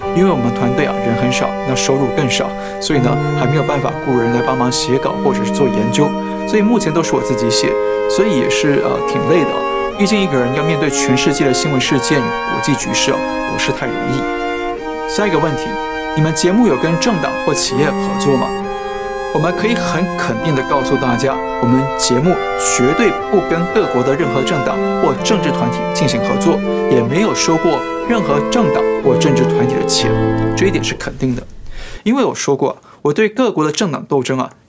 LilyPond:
<<
  \new Staff \with { instrumentName = "violin" } { \time 4/4 \tempo 4 = 62 d''2. f''4 | g''4 dis''2~ dis''16 c''8.~ | c''4~ c''16 cis''4 dis''4 f''8.~ | f''16 g''4 gis''4 f''4 g''8.~ |
g''4~ g''16 gis''4 ais''4 gis''8.~ | gis''4 g''4 e''4 f''4 | e''4 f''8 e''8 d''2 | e''4 c''4 b'8 a'4. | }
  \new Staff \with { instrumentName = "viola" } { \time 4/4 b'2. ais'4~ | ais'2.~ ais'16 gis'8.~ | gis'4.~ gis'16 g'8 gis'4.~ gis'16~ | gis'16 cis''4 c''4 ais'4.~ ais'16~ |
ais'4~ ais'16 c''4 cis''4 c''8.~ | c''2. d''4 | c''2. b'8 a'8 | b'4. a'8 gis'4 e'4 | }
  \new Staff \with { instrumentName = "saxophone" } { \time 4/4 g'2. f'4 | dis'1~ | dis'4~ dis'16 cis'4 c'4 cis'8 f'16~ | f'16 ais'4 dis'4 f'4 dis'8.~ |
dis'2 f'16 g'4.~ g'16 | f'4 e'4 a'4 g'4~ | g'4 f'8 g'8 a'4 g'8 f'8 | e'2 d'8 c'4. | }
  \new Staff \with { instrumentName = "double bass" } { \time 4/4 g2. d4 | dis4~ dis16 g2 gis8.~ | gis4~ gis16 ais4 gis4 cis'8 c'16~ | c'16 ais4 c'4 d'4 dis'8.~ |
dis'4~ dis'16 c'4 g4 gis8.~ | gis16 f8. c'2 b4 | c'8 b8 a8 g8 f4 g4 | gis4 a4 e4 a,4 | }
>>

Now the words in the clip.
因为我们团队啊人很少，那收入更少，所以呢还没有办法雇人来帮忙写稿或者是做研究，所以目前都是我自己写，所以也是呃挺累的。毕竟一个人要面对全世界的新闻事件与国际局势啊，不是太容易。下一个问题，你们节目有跟政党或企业合作吗？我们可以很肯定的告诉大家，我们节目绝对不跟各国的任何政党或政治团体进行合作，也没有收过任何政党或政治团体的钱，这一点是肯定的。因为我说过，我对各国的政党斗争啊